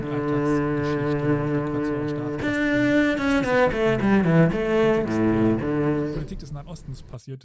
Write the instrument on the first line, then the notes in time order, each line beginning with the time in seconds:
cello
0.00 D3
2.42 D4
3.17 C#4
3.43 B3
3.72 A3
4.01 G3
4.24 E3
4.52 A3
5.05 A2
5.61 D3